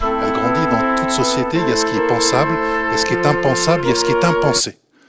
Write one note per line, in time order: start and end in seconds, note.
0.00 0.37 A3
0.00 1.53 C4
0.00 1.53 E4
0.00 1.54 A4
0.40 0.76 B3
0.76 1.15 C4
1.17 1.52 B3
1.52 1.91 A3
1.52 3.07 E4
1.52 3.83 A4
1.52 3.84 C5
1.94 2.31 A#3
2.31 3.07 A3
3.07 3.82 F3
3.07 4.61 F4
3.82 4.59 A#3
3.82 4.60 A#4
3.82 4.61 C#5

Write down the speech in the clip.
elle grandit dans toute société, il y a ce qui est pensable, il y a ce qui est impensable, il y a ce qui est impensé.